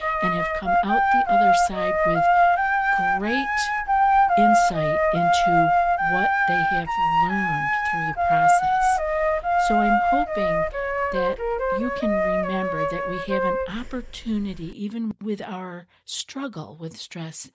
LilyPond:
\new Staff \with { instrumentName = "flute" } { \time 4/4 \tempo 4 = 140 dis''4. f''8 g''4 f''4 | dis''4 f''4 g''4. gis''8~ | gis''4 g''4 f''4 dis''4 | f''2 g''2 |
ais''4 gis''2 f''4 | fis''4 dis''4 f''2 | dis''4 cis''4 c''8 ais'8 c''8 cis''8 | dis''4 cis''2 c''4 | }